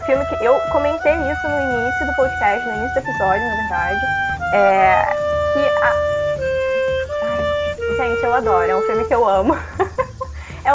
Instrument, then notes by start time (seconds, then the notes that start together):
clarinet
0.00 E5
0.99 F#5
3.04 A5
3.70 G5
4.39 F5
4.73 D#5
5.05 D5
6.37 C5
7.08 D5
7.77 A#4
8.42 A4